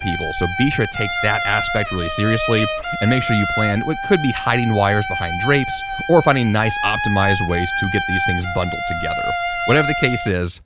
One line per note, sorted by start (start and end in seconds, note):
0.00 0.93 G5
0.93 1.85 F5
1.85 2.79 D#5
2.83 3.74 F5
3.74 6.55 G5
6.56 7.49 G#5
7.49 8.42 G5
8.43 10.30 F5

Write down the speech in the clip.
people. So be sure to take that aspect really seriously and make sure you plan what could be hiding wires behind drapes or finding nice optimized ways to get these things bundled together. Whatever the case is,